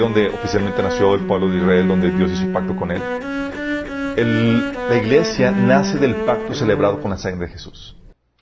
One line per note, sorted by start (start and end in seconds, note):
0.00 0.29 G#3
0.29 0.59 A#3
0.60 1.17 B3
1.17 2.95 F#3
2.97 3.21 B3
3.21 3.51 C#4
3.55 3.85 D4
3.87 4.17 C#4
4.18 4.46 D4
4.46 4.74 C#4
4.74 5.04 B3
5.04 5.34 A3
5.36 5.95 G3
5.95 6.50 A3
6.50 7.10 D3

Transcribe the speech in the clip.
donde oficialmente nació el pueblo de Israel, donde Dios hizo pacto con él. La iglesia nace del pacto celebrado con la sangre de Jesús.